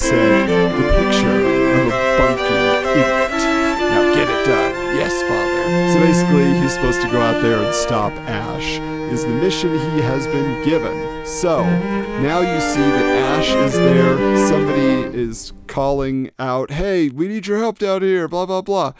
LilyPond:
<<
  \new Staff \with { instrumentName = "violin" } { \time 4/4 \tempo 4 = 127 c''4 d''2 c''4 | e''4 g''4 e''4 a''4~ | a''4 g''4 a''2~ | a''1~ |
a''8 g''2.~ g''8~ | g''1~ | g''2 f''4 g''4 | dis''4 d''8 c''8 b'4 c''4 | }
  \new Staff \with { instrumentName = "violin" } { \time 4/4 e'4 a'8 f'8 g'2 | c''4 d''4 c''4 e''4 | d''4. c''2~ c''8~ | c''2. d''4~ |
d''4 ais'2.~ | ais'1~ | ais'2~ ais'8. gis'16 g'4~ | g'8 c''8 gis'4 g'2 | }
  \new Staff \with { instrumentName = "viola" } { \time 4/4 c'2 b4 e'4 | g'2. e'4 | f'4 g'4 f'2~ | f'1~ |
f'4 dis'2.~ | dis'1~ | dis'2~ dis'8 d'4. | dis'8 c'8 f'8 dis'8 d'4 dis'4 | }
  \new Staff \with { instrumentName = "cello" } { \time 4/4 a8 g8 f8 d8 g4 c4 | c'4 b4 c'4 cis'4 | d'4 e'4 f'2 | f2 f'4 d'4 |
ais4 dis2.~ | dis1~ | dis8 f8 g8 gis8 ais4 b4 | c'8 gis8 f4 g4 c4 | }
>>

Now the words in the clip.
said, the picture of a bunking idiot. Now get it done. Yes, father. So basically, he's supposed to go out there and stop Ash, is the mission he has been given. So now you see that Ash is there. Somebody is calling out, Hey, we need your help down here, blah, blah, blah.